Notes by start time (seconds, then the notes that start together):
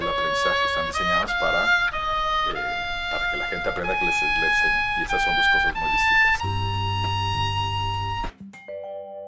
0.00 C#5
0.93 D#5
1.27 F5
1.92 D#5
2.54 F5
3.83 G#5
5.08 G5
5.74 A5
6.39 A#5